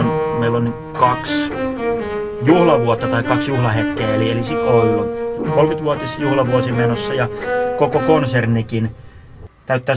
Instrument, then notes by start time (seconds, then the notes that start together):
double bass
0.00 D#3
1.01 D#4
1.26 D4
1.53 C4
1.76 A#3
1.99 G#3
2.52 A#3
2.98 C4
3.24 D4
3.50 D#4
3.73 D4
3.99 C4
4.47 A#3
5.46 D#3
5.95 D#4
6.19 D4
6.46 C4
6.73 A#3
6.92 G#3
7.43 B3
7.95 C4